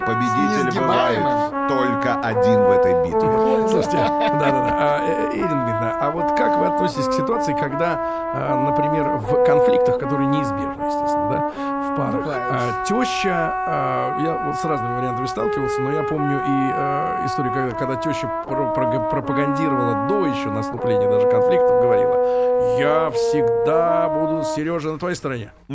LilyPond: \new Staff \with { instrumentName = "trombone" } { \time 4/4 \tempo 4 = 78 fis'4 e'8 d'8 cis'4 b4 | a4 d'2 e'4 | d'4 c'8 d'8 e'4 d'4 | b4 cis'4 d'4 cis'4 |
fis'1 | gis'4 fis'2 e'4 | dis'4 cis'2 b4~ | b2 ais4 dis'4 | }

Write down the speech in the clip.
Победитель бывает несгибаемым? Только один в этой битве. Ой, Слушайте, да-да-да. А, э, Ирина Дмитриевна, а вот как вы относитесь к ситуации, когда, а, например, в конфликтах, которые неизбежны, естественно, да, в парах, Бывают. а, теща, я вот с разными вариантами сталкивался, но я помню и а, историю, когда, когда теща пропагандировала до еще наступления даже конфликтов, говорила, я всегда буду, Сережа, на твоей стороне.